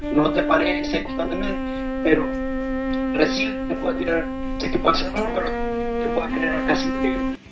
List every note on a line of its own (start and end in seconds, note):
0.00 1.05 D4
1.05 5.24 C4
5.24 6.29 A#3
6.29 7.34 C4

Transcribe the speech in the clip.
No te parece constantemente, pero recién te puede tirar, que puede ser malo, pero te puede generar casi peligro.